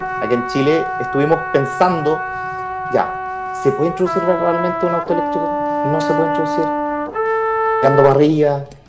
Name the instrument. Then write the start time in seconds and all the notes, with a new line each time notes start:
trombone
0.00 F#4
4.04 E4
5.07 D4
7.14 A4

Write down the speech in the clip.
acá en Chile, estuvimos pensando, ya, ¿se puede introducir realmente un auto eléctrico? No se puede introducir. Dando barriga,